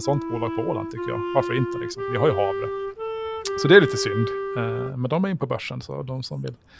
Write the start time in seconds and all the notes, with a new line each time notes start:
0.00 E4
0.93 F4
1.94 G4
2.96 A4
3.44 G4